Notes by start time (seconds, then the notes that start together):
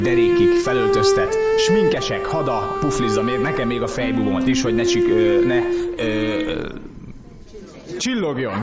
0.00 F4
0.64 G4
1.28 A4
1.97 G4
3.98 C4
4.64 F4
5.96 D#4